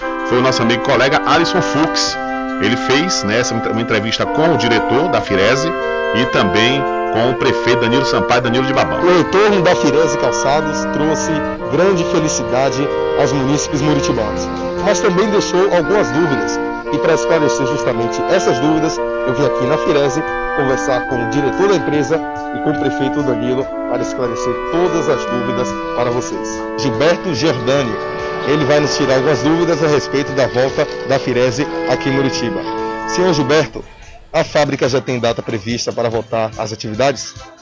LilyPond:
<<
  \new Staff \with { instrumentName = "flute" } { \time 4/4 \tempo 4 = 57 c''4 d''4 e''2 | f''4 e''4 f''4 d''4 | c''4 d''4 dis''4 d''4 | c''2. ais'4 |
d''4 f''4 d''4 g''4~ | g''4 fis''4 e''4 d''4~ | d''4 cis''4 d''2~ | d''4 b'2 cis''4 | }
  \new Staff \with { instrumentName = "oboe" } { \time 4/4 g'1 | ais'4 c''2 ais'4 | g'8 a'8 ais'4. a'8 ais'4~ | ais'2 a'4 f'4 |
ais'4 c''4 ais'8 c''8 d''4 | a'2. b'4~ | b'4 a'2.~ | a'2 gis'4 a'4 | }
  \new Staff \with { instrumentName = "clarinet" } { \time 4/4 e'4 d'4 c'2 | d'4 g'4 f'2 | dis'4 f'4 dis'4 f'4 | g'4 f'8 c'8 f'8 dis'8 d'4 |
f'2.~ f'8 d'8 | e'4 d'4. e'8 fis'4 | e'2 fis'2~ | fis'2 e'2 | }
  \new Staff \with { instrumentName = "bassoon" } { \time 4/4 c'4 b4 c'2 | b4 c'8 ais8 a4 ais4 | c'4 ais8 gis8 g4 f4 | dis4 f2 ais,4 |
ais4 a4 ais4 b4 | cis'4 d'4. cis'8 b8 a8 | g8 e8 a4 d2~ | d2 e4 a,4 | }
>>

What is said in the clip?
foi o nosso amigo colega Alisson Fux. Ele fez né, uma entrevista com o diretor da Firese e também com o prefeito Danilo Sampaio Danilo de Babão. O retorno da Firese Calçados trouxe grande felicidade aos munícipes muritibanos, mas também deixou algumas dúvidas e para esclarecer justamente essas dúvidas, eu vim aqui na Firese conversar com o diretor da empresa e com o prefeito Danilo para esclarecer todas as dúvidas para vocês. Gilberto Giordani, ele vai nos tirar algumas dúvidas a respeito da volta da Firese aqui em Muritiba. Senhor Gilberto, a fábrica já tem data prevista para voltar às atividades?